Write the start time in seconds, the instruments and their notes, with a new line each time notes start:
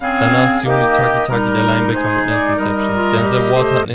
0.00 bassoon C#3, clarinet C4, oboe G#4, flute F5
0.62 bassoon D#3, clarinet A#3, oboe G4, flute D#5
1.28 bassoon G3, clarinet D#4, oboe A#4, flute A#4
1.93 bassoon G#3, oboe G#4, flute C5
2.29 flute D5
2.56 bassoon G3, oboe A#4, flute D#5
2.94 clarinet F4
3.21 clarinet G4
3.53 bassoon A3, oboe C5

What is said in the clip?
Danach Sione Takitaki, der Linebacker, mit einer Interception. Denzel Ward hat eine.